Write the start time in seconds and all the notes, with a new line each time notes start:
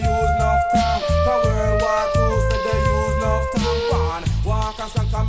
0.00 F5
1.00 D5
1.55 D#5
2.03 D5
2.29 C5
3.61 A#4